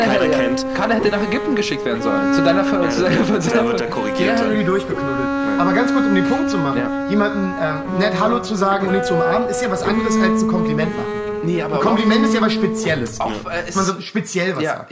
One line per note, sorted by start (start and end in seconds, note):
0.00 0.98 C4
1.01 1.98 G#3
1.98 2.96 C#4
2.97 3.43 C4
3.43 3.92 A#3
3.92 4.90 C4
4.92 7.85 C#4
7.85 8.83 F#3
8.86 9.85 B3
9.85 10.83 A3
10.83 11.82 G#3
11.86 12.85 A3